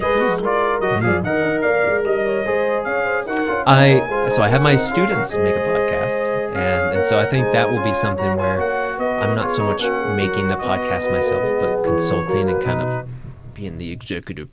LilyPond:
<<
  \new Staff \with { instrumentName = "trumpet" } { \time 4/4 \tempo 4 = 147 dis''4 d''4 dis''8 f''8 fis''4 | f''4 dis''2 f''4 | fis''4 gis''2 fis''4 | f''4 dis''2. |
f''4 fis''4 gis''2 | ais''8 gis''8 fis''4 dis''4 cis''4 | fis''2 dis''2~ | dis''4 cis''4. b'4. | }
  \new Staff \with { instrumentName = "horn" } { \time 4/4 b'4 ais'4. d''8 dis''4 | d''4 dis''8 cis''8 c''4 cis''8 c''8 | ais'4 dis''8 cis''8 c''4 ais'4 | gis'8 ais'8 c''2. |
cis''2 c''4 cis''4~ | cis''2 b'8 ais'8 gis'4 | fis'8 gis'8 ais'4 b'4 fis'4 | gis'2 fis'2 | }
  \new Staff \with { instrumentName = "trombone" } { \time 4/4 gis'8 fis'8 f'4 fis'8 gis'8 ais'4~ | ais'2 gis'2 | fis'8 f'8 dis'4 f'8 dis'8 cis'8 dis'8 | f'8 fis'8 gis'2.~ |
gis'4 ais'4 dis'4 f'4 | fis'8 f'8 fis'2 f'8 dis'8 | cis'4 fis'2 b4~ | b2 ais4 dis'4 | }
  \new Staff \with { instrumentName = "tuba" } { \time 4/4 gis2 fis8 f8 dis8 dis'8 | ais8 gis8 g4 gis4 cis'4 | dis'8 cis'8 c'8 ais8 gis4 ais8 c'8 | cis'4 gis2. |
cis'4 ais4 gis4 cis'4 | fis4 ais4 b2 | ais4 fis4 b4. ais8 | gis8 fis8 e4 fis4 b,4 | }
>>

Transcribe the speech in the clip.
it be on? Mm. I so I have my students make a podcast, and and so I think that will be something where I'm not so much making the podcast myself, but consulting and kind of being the executive